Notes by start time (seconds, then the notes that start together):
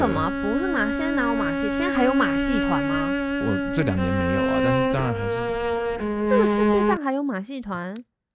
0.00 C#4
3.97 C4
5.00 A#3
5.99 G#3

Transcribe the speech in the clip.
叫什么？不是马，现在哪有马戏？现在还有马戏团吗？我这两年没有啊，但是当然还是这个世界上还有马戏团？